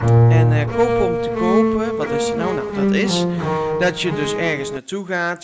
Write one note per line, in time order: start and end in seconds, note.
0.01 0.69 A#2
0.70 1.35 A#3
1.35 2.03 A3
2.05 2.39 A#3
2.39 2.73 G#3
2.73 3.07 G3
3.07 3.41 F3
3.42 4.09 D#3
4.09 4.77 G#3